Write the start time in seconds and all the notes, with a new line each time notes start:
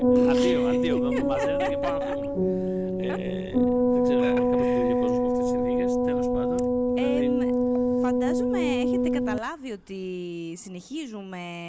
0.00 B3
1.18 C#4
2.35 F#3
3.53 B3